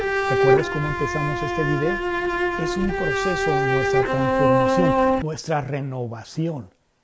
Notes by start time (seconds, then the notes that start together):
0.00 G4
0.59 F4
2.88 G4
4.06 C4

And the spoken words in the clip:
recuerdas cómo empezamos este video? Es un proceso nuestra transformación, nuestra renovación.